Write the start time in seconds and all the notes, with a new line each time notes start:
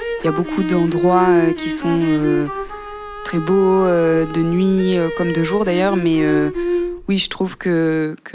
0.00 A#4
0.24 G4
0.44 D#4
0.90 F4
1.56 D#4
1.79 C#4
2.00 D#4
2.22 F4
2.46 G4
2.69 G#4
4.77 A#4
5.65 D#4
5.88 F4
6.14 F#4
6.54 F4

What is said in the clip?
Il y a beaucoup d'endroits euh, qui sont très beaux, de nuit comme de jour d'ailleurs. Mais oui, je trouve que,